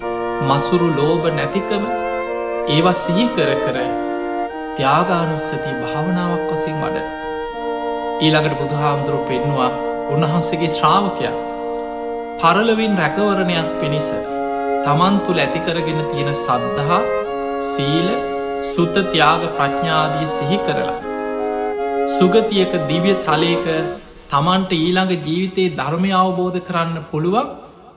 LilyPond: <<
  \new Staff \with { instrumentName = "flute" } { \time 4/4 \tempo 4 = 80 d''4. dis''8 f''4 d''4 | dis''4 f''4 g''2~ | g''2 f''2~ | f''1~ |
f''4 g''4 dis''4 f''4 | gis''4 cis''4 dis''4 f''4~ | f''4 dis''4 f''4 fis''4 | gis''8 fis''8 f''4 dis''4 cis''4 | }
  \new Staff \with { instrumentName = "violin" } { \time 4/4 ais'2 c''4. ais'8~ | ais'8 a'8 ais'2.~ | ais'1~ | ais'1~ |
ais'2 gis'2~ | gis'4 ais'8 cis''4 c''8 cis''4~ | cis''4 dis''4 cis''2 | gis'2~ gis'8 fis'8 f'4 | }
  \new Staff \with { instrumentName = "horn" } { \time 4/4 f'1 | dis'4 f'4 dis'2~ | dis'2 d'2~ | d'1~ |
d'4 dis'2 cis'4 | dis'4 f'4 gis'2~ | gis'2. cis'4 | dis'4 cis'4 c'4 cis'8 f'8 | }
  \new Staff \with { instrumentName = "bassoon" } { \time 4/4 ais,4 ais4 a4 ais4 | c'4 d'4 dis'2 | dis2 ais2~ | ais1~ |
ais4 dis'4 c'4 cis'4 | c'4 ais4 gis4 cis'4~ | cis'4 c'4 cis'8 c'8 ais4 | c'4 cis'4 gis4 ais8 gis8 | }
>>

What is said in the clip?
මසුරු ලෝභ නැතිකම ඒවා සිහි කර කර ත්‍යාගානුස්සතිය භාවනාවක් වසින් වඩ. ඊළඟට බුදු හාමුදුරුව පෙන්නවා උන්වහන්සගේ ශ්‍රාවකයා පරලවින් රැකවරණයක් පිණිස තමන් තුළ ඇතිකරගෙන තියෙන සද්ධහා සීල සුත ත්‍යාග ප්‍රඥාදිය සිහි කරලා. සුගතියක දිව්‍ය තලයක තමන්ට ඊළඟ ජීවිතයේ ධර්මය අවබෝධ කරන්න පුළුවන්